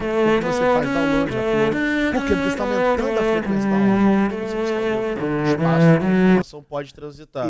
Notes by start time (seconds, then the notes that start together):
0.00 A3
0.42 B3
0.83 C#4
1.29 A3
1.72 D4
2.15 C#4
2.57 B3
2.99 A3
3.45 G3
4.30 A3
5.19 D3
5.58 E3
6.00 F#3